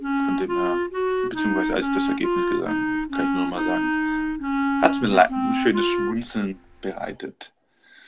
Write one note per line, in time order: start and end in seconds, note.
0.00 0.44 C#4
0.46 0.89 F4
0.90 1.31 F#4
1.31 1.75 D#4
1.78 2.20 C#4
2.20 2.63 F4
2.63 3.06 D#4
3.09 3.52 C#4
3.54 4.39 D#4
4.39 5.04 C#4
5.09 5.17 C4
5.17 5.28 A#3
5.29 5.70 C4
5.70 6.14 F4